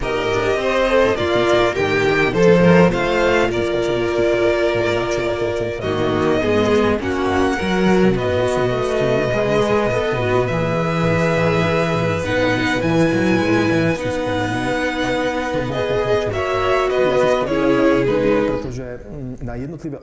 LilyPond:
<<
  \new Staff \with { instrumentName = "violin" } { \time 4/4 \tempo 4 = 103 dis''2 d''4 g''4 | c''4 f''4 d''2~ | d''2 dis''2 | fis''2 dis''2~ |
dis''2 e''2~ | e''4 fis''4 gis''2 | fis''2. dis''4 | e''4 dis''4 cis''4 b'4 | }
  \new Staff \with { instrumentName = "violin" } { \time 4/4 ais'4 c''4 f'4 g'4 | a'8 ais'8 c''4 ais'2~ | ais'2 fis'4 gis'4 | fis'4 ais'4 b'2~ |
b'1~ | b'1~ | b'1 | cis''4 b'4 gis'2 | }
  \new Staff \with { instrumentName = "viola" } { \time 4/4 g'4. a'8 ais'2 | a'4 f'2.~ | f'2 ais4 b4 | cis'4 fis'2. |
gis'4 a'8 fis'8 gis'2~ | gis'4 dis'4 e'2 | dis'2. gis'4 | fis'2 e'4 dis'4 | }
  \new Staff \with { instrumentName = "cello" } { \time 4/4 dis'8 d'8 c'4 ais4 dis4 | f4 a4 ais2~ | ais2 dis4 gis4 | ais4 fis4 b4 a4 |
gis4 b4 e2~ | e4 b4 e8 fis8 gis8 e8 | b1 | ais4 b4 cis'4 gis4 | }
>>